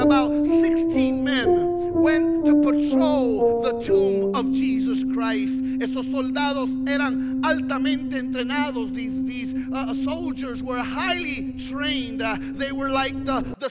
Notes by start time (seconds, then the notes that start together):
0.00 D4
0.46 E4
0.93 C4
1.45 F4
1.94 E4
2.41 D4
2.90 C4
3.38 A#3
3.87 G3
4.34 C4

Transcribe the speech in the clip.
about 16 men went to patrol the tomb of Jesus Christ. Esos soldados eran altamente entrenados. These, these uh, soldiers were highly trained. Uh, they were like the, the